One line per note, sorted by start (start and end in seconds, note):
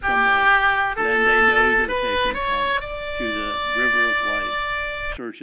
0.02 0.96 G4
0.96 1.87 A4
1.87 2.34 B4
2.34 2.80 C#5
2.80 5.15 D5